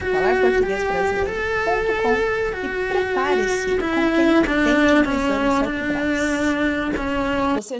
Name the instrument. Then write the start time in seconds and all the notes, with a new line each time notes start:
cello
0.01 F#4
0.63 G4
1.26 A4
2.52 F#4
3.80 E4
4.46 D4
5.04 C#4
5.64 D4
6.96 C#4